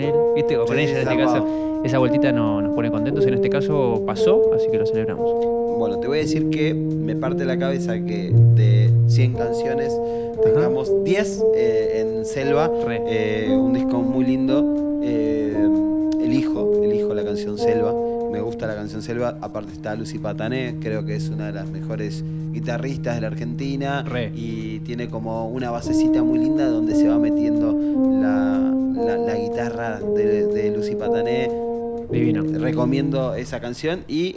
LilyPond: \new Staff \with { instrumentName = "tuba" } { \time 4/4 \tempo 4 = 58 ais4 dis'4 d'4 g4 | a4 ais4 dis4 f4 | ais,4 ais4 a8 g8 a4 | ais4 c'4 d'4 dis'4 |
gis4 ais4 dis2~ | dis1~ | dis4 dis'4 d'4 c'4 | ais4 gis4 ais4 dis4 | }